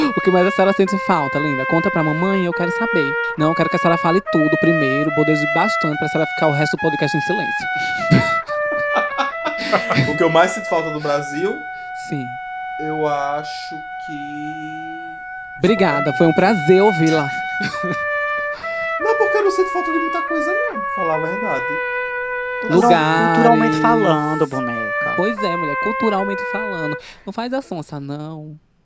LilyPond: \new Staff \with { instrumentName = "trumpet" } { \time 4/4 \tempo 4 = 71 cis''4 c''2 ais'4 | cis''4 dis''4 e''4 fis''4 | gis''4 fis''8 e''8 d''8. cis''16 e''4~ | e''4 fis''2.~ |
fis''2~ fis''8 e''8 fis''4~ | fis''4 d''4 e''8 d''8 cis''4 | d''8 cis''8 b'2 a'4~ | a'4 d''4 c''4 b'4 | }